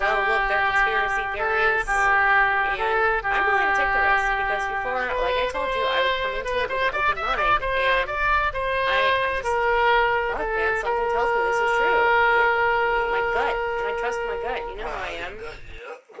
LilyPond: \new Staff \with { instrumentName = "oboe" } { \time 4/4 \tempo 4 = 130 g'2. a'4 | g'2 a'4 g'4~ | g'2. b'4 | c''2 b'8 c''8 d''8 e''8 |
d''8 c''4 d''4 c''4.~ | c''8 ais'2 a'4 ais'8~ | ais'1~ | ais'1 | }